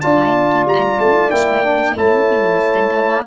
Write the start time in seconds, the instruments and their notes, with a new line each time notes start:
0.00 tuba D4, trombone F4, horn D5, trumpet A5
0.65 tuba G3, trumpet A#5
0.98 tuba A3, trumpet A5
1.30 tuba A#3, trombone E4, trumpet G5
1.63 trombone D4
1.96 tuba A3, trombone E4, horn C#5, trumpet A5